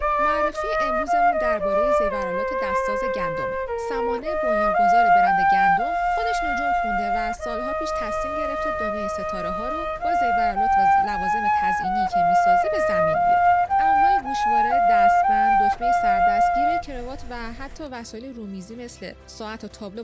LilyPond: \new Staff \with { instrumentName = "flute" } { \time 4/4 \tempo 4 = 114 d''4 dis''4 f''8 dis''8 d''4 | c''2. ais'4 | dis''4 f''4 g''4 f''4~ | f''2 dis''2~ |
dis''2. f''4 | g''4 gis''4. fis''8 f''4 | dis''4 f''4 g''4 gis''4 | f''4 g''4 f''2 | }